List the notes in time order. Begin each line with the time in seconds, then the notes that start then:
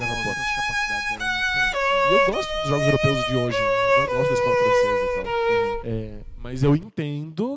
0.00 G#5
1.19 F#5
1.73 C#5
2.32 D#5
3.51 C#5
4.07 B4
5.24 A#4